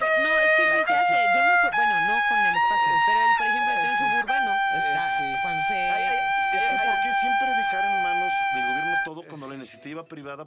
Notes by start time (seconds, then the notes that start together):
0.00 D#5
0.86 F5
1.71 G#5
2.54 A#5
3.38 G#5
4.27 G5